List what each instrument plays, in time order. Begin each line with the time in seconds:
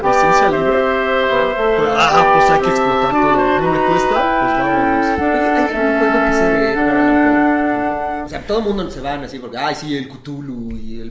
0.00 bassoon B3, clarinet G4, oboe D5, flute G5
0.50 bassoon C4, oboe C5, flute E5
1.29 bassoon B3
1.55 bassoon A3, clarinet A4
1.84 flute F5
2.06 bassoon B3, clarinet G4, oboe D5, flute G5
2.59 bassoon C4, oboe E5, flute A5
3.09 bassoon D4, clarinet F#4, oboe D5
3.37 oboe C5
3.60 bassoon D#4, oboe B4, flute A#5
4.14 bassoon E4, clarinet E4, flute G5
4.64 bassoon C#4, oboe A4
5.16 bassoon D4, clarinet D4, flute F#5
5.71 bassoon A3, clarinet C#4, flute E5
6.72 clarinet D4, bassoon D4, flute F#5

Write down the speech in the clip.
¿Licencia libre? Ajá. Pues, Ah. ah, pues hay que explotar todo. No me cuesta, pues vámonos. Oye, ¿hay algún juego que sea de Edgar Allan Poe, por ejemplo? O sea, todo el mundo se van así porque, ay, sí, el Cthulhu y el